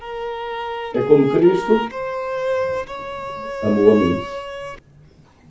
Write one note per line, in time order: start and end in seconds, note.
0.00 0.94 A#4
0.94 1.42 G#4
1.42 1.90 A#4
1.90 2.86 C5
2.86 4.77 C#5